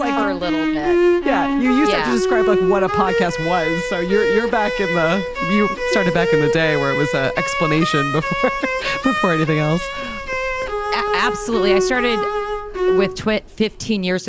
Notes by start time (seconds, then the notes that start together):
0.00 C#4
0.42 D#4
0.84 F4
1.22 C#4
1.64 G#4
2.06 F#4
2.87 G#4
3.07 A#4
3.28 B4
4.09 A#4
4.52 B4
5.35 C#5
5.76 B4
6.16 A#4
6.59 B4
7.36 C#5
7.80 D#5
8.21 C#5
8.62 C5
8.84 C#5
9.03 D#5
9.46 C#5
10.27 C5
10.67 G#4
11.53 F#4
11.94 G#4
12.74 F#4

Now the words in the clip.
like, for a little bit. yeah, you used to have Yeah. to describe like what a podcast was. So you're you're back in the you started back in the day where it was an explanation before before anything else. A- absolutely. I started with TWiT 15 years